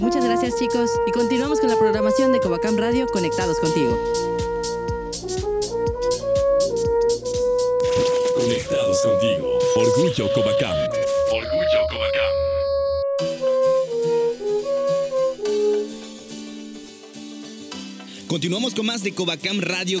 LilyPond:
\new Staff \with { instrumentName = "horn" } { \time 4/4 \tempo 4 = 121 f'4 ais'2 a'4 | c''4 ais'2.~ | ais'2~ ais'8 fis'8 gis'8 ais'8 | b'8 cis''4 ais'4 b'4.~ |
b'4. cis''4. b'4~ | b'8 cis''4 dis''8 cis''4 dis''4 | cis''2. c''4 | ais'4 gis'8 cis''4 c''8 gis'4 | }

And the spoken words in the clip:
Muchas gracias chicos y continuamos con la programación de Covacam Radio conectados contigo. Conectados contigo. Orgullo Covacam. Orgullo Covacam. Continuamos con más de Covacam Radio.